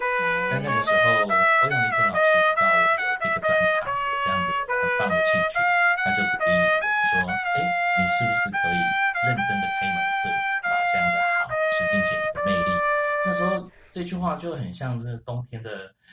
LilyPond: \new Staff \with { instrumentName = "trumpet" } { \time 4/4 \tempo 4 = 141 b'4. cis''8 dis''4 e''4 | fis''8 e''8 dis''4 e''4 fis''8 e''8 | dis''4 cis''2 b'4 | dis''4 f''4 fis''4 dis''4 |
gis''4 fis''8 f''2~ f''8 | g''4. f''8 g''2~ | g''4 f''2 dis''4~ | dis''4 d''2. | }